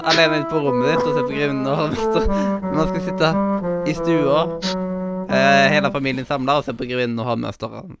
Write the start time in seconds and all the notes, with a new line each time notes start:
0.00 E4
0.64 B3
1.29 G#3
1.95 A3
2.26 G3
2.61 F#3
3.31 G3
3.61 F3
3.93 E3
4.61 F#3
5.27 G3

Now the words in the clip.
alene inne på rommet ditt og se på Grevinnen. Man skal sitte i stua, eh, hele familien samla, og se på Grevinnen og hovmesteren.